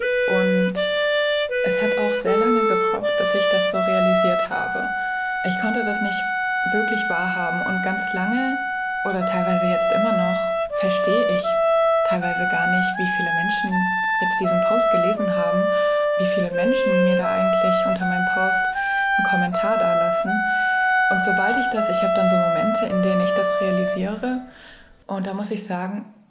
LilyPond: \new Staff \with { instrumentName = "clarinet" } { \time 4/4 \tempo 4 = 80 b'4 d''4 b'4 a'4 | d''4 e''4 fis''2~ | fis''1~ | fis''16 e''2 d''4 e''8.~ |
e''16 fis''4 gis''4 a''4 e''8.~ | e''16 d''4.~ d''16 c''4 e''4 | fis''4 g''4 e''4 fis''4~ | fis''4 e''4. d''4. | }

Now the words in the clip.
und es hat auch sehr lange gebraucht, bis ich das so realisiert habe. Ich konnte das nicht wirklich wahrhaben und ganz lange oder teilweise jetzt immer noch verstehe ich teilweise gar nicht, wie viele Menschen jetzt diesen Post gelesen haben, wie viele Menschen mir da eigentlich unter meinem Post einen Kommentar dalassen. Und sobald ich das, ich habe dann so Momente, in denen ich das realisiere. Und da muss ich sagen,